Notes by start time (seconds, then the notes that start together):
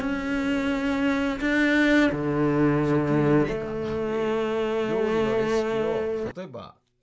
0.00 C#4
1.40 D4
2.12 D3
3.47 A3